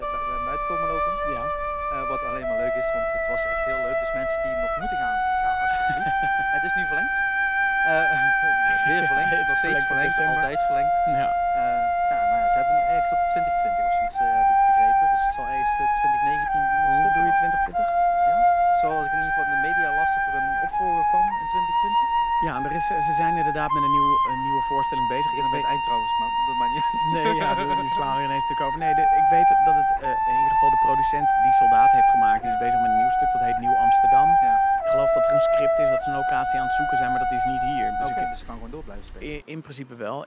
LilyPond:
\new Staff \with { instrumentName = "flute" } { \time 4/4 \tempo 4 = 50 d''2 e''2 | fis''4 g''2.~ | g''8. f''2. g''16~ | g''8. gis''4 g''4 f''4 g''16~ |
g''4~ g''16 gis''8 ais''4 gis''4 c'''16~ | c'''16 ais''2.~ ais''8. | g''4 a''4 g''4 fis''4 | g''4 e''4 fis''2 | }